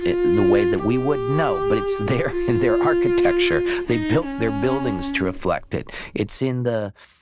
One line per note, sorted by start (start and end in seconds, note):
0.00 0.77 F4
0.78 2.31 G4
2.31 3.85 F4
3.87 4.21 D#4
4.21 5.37 C#4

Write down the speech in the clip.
the way that we would? No, but it's there in their architecture. They built their buildings to reflect it. It's in the